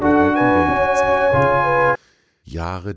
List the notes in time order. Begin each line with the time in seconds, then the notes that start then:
0.00 D4 F#4 A4 F#5
0.35 B4 G#5
0.67 C#4 C#5
1.32 C#3 F4
1.63 B4